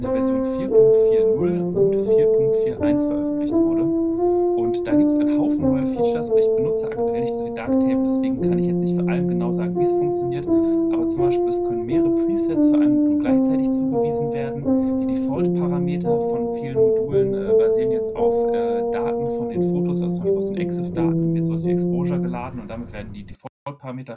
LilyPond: \new Staff \with { instrumentName = "tuba" } { \time 4/4 \tempo 4 = 86 c'4 a4 f8 g8 a4 | d'4 e'4 f'4 d'4 | c'8 ais8 a4 ais4 c'4 | f2 f'4 e'4 |
f'4 e'4 d'4 c'4 | ais4 c'4 f4 ais4 | a8 g8 a4 ais2 | f4 g8 f8 e4 f4 | }